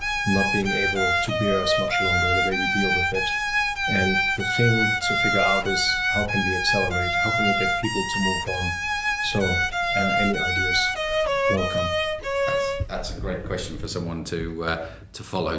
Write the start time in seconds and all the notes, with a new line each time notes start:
0.00 G#5
0.65 G5
0.95 F5
1.28 D#5
1.89 F5
2.51 G5
3.14 G#5
3.75 G5
4.39 F#5
5.01 F5
5.65 F#5
6.28 G#5
6.90 F5
7.82 A#5
8.46 G#5
9.39 F#5
9.71 F5
10.33 F#5
10.95 D#5
11.26 C#5
11.57 D#5
12.23 C#5